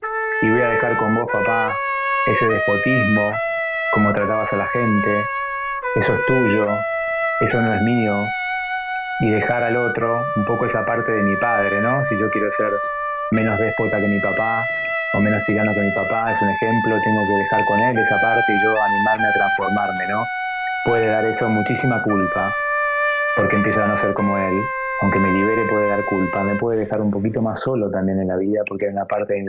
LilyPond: \new Staff \with { instrumentName = "trumpet" } { \time 4/4 \tempo 4 = 72 a'4. b'8 cis''4 dis''4 | e''4 cis''2 b'4 | e''4 fis''2. | d''1 |
e''2.~ e''8 a''8~ | a''4. g''4 a''8 g''8 fis''8~ | fis''2~ fis''8 d''4.~ | d''4 c''2. | }